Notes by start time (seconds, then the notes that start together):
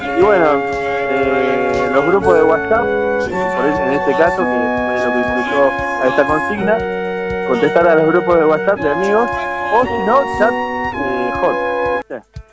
0.00 C#4 G#4 F5
2.20 A3 A4 F#5
2.75 G#3 B4
3.30 F#3 F#4 C#5 A5
4.38 B3 D#5 G#5
5.45 C#4 F4 C#5
6.57 F#3 A#4 F#5
8.75 C#4 F4 G#5
9.84 A#3 F#4 A#5
10.37 B3
10.93 C#4 F4 G#5
11.48 B4